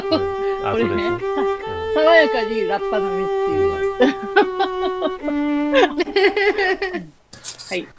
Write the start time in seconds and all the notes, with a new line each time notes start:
0.00 G4
0.79 F4
1.20 G4
1.61 A4
2.77 G4
4.39 F#4
5.20 D4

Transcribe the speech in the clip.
うんあ、これそうですねね。、さうん爽やかにラッパ飲みっていう。うんはい。